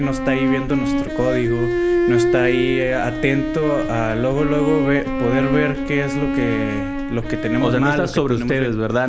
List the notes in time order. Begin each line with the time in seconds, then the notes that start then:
0.00 C4
0.69 C#4
1.07 D#4
1.43 F4
2.89 D#4
4.34 C#4
5.04 C4
5.75 C#4
7.24 D#4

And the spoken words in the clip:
no está ahí viendo nuestro código, no está ahí eh, atento a luego, luego poder ver qué es lo que, lo que tenemos. O sea, no está sobre ustedes, ¿verdad?